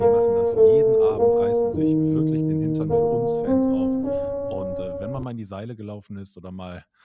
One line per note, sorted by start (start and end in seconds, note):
0.00 0.55 A#3
0.55 1.13 A3
1.17 1.73 A#3
1.73 2.88 D#3
2.89 3.46 A#3
3.46 4.03 C4
4.03 5.18 C#4